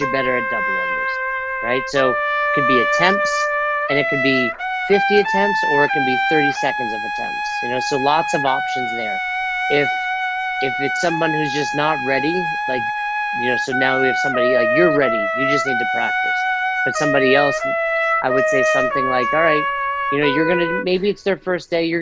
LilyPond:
\new Staff \with { instrumentName = "trumpet" } { \time 4/4 \tempo 4 = 92 c''2. d''4~ | d''2 e''4 fis''8 g''8 | a''4 g''4 gis''2~ | gis''4 fis''2.~ |
fis''4 gis''2.~ | gis''4 fis''4 dis''4 e''4 | fis''2 dis''4 e''4 | dis''4 cis''2 b'4 | }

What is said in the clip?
you better at double unders. Right? So it could be attempts and it could be 50 attempts or it can be 30 seconds of attempts you know so lots of options there if if it's someone who's just not ready like you know so now we have somebody like you're ready you just need to practice. But somebody else i would say something like all right you know you're gonna maybe it's their first day you're